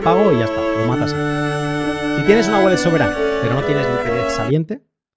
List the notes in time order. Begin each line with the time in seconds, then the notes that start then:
0.00 A3 E4 A4 C#5
0.90 D3 D4 F#5
1.83 D4
2.24 C#4 E4
2.69 B3 D4 D5
3.12 A3 C#4
3.57 G#3 B3 E5
4.04 A#3 C#4 C#5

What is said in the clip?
pago y ya está, lo matas ahí. Si tienes una wallet soberana, pero no tienes liquidez saliente,